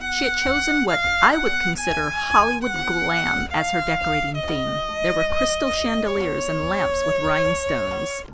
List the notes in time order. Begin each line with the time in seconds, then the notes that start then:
0.00 F#5
0.87 F5
1.32 F#5
1.77 G#5
2.61 F#5
3.50 F5
4.34 D#5
6.06 C#5